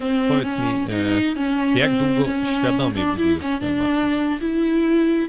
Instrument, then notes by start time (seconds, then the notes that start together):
viola
0.00 C4
0.43 C#4
0.91 D#4
1.36 C#4
1.80 C4
2.24 C#4
2.96 D4
3.17 E4
3.41 C#4
3.60 D4
4.40 E4